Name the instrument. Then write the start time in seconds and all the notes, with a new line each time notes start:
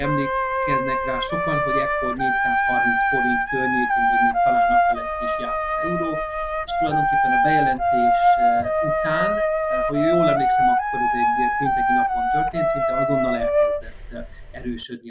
flute
0.02 C5
1.28 D5
2.17 G5
3.46 G#5
3.89 G5
4.33 F5
4.94 D#5
6.67 F5
6.90 G5
7.78 F5
8.62 D#5
9.92 E5
10.36 F#5
10.78 G#5
11.64 G5
12.07 F#5
12.53 E5
13.39 D5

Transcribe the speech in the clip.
emlék, emlékeznek rá sokan, hogy ekkor 430 forint környékén, vagy még talán a felett is járt az euró, és tulajdonképpen a bejelentés eh, után eh, ha jól emlékszem, akkor ez egy pénteki napon történt, szinte azonnal elkezdett eh, erősödni